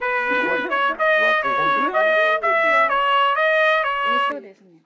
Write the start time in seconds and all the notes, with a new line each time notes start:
0.00 B4
0.69 C#5
0.98 D#5
1.42 C#5
1.93 D#5
2.42 E5
2.89 C#5
3.35 D#5
3.83 C#5